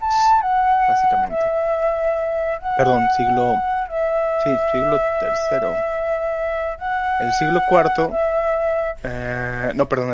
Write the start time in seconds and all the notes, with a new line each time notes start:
0.00 A5
0.41 F#5
1.29 E5
2.58 F#5
3.88 E5
6.78 F#5
8.10 E5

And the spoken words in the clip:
básicamente. Perdón, siglo, sí, siglo tercero. El siglo cuarto, eh, no, perdón,